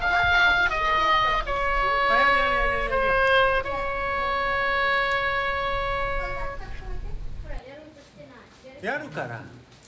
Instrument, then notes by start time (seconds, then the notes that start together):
oboe
0.00 F5
0.70 D#5
1.45 C#5
2.90 C5
3.64 C#5